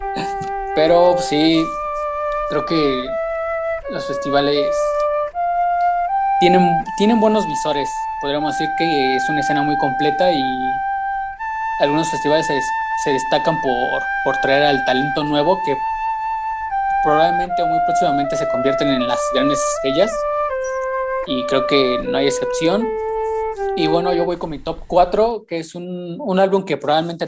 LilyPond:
\new Staff \with { instrumentName = "flute" } { \time 4/4 \tempo 4 = 79 g'2 d''2 | e''4 cis''4 d''4 f''4 | g''4 a''2 g''4~ | g''2. a''4~ |
a''2 g''2 | a''2 g''4 f''4 | e''4 d''4 e''8 d''8 c''4 | d''4 b'4 a'4 g'4 | }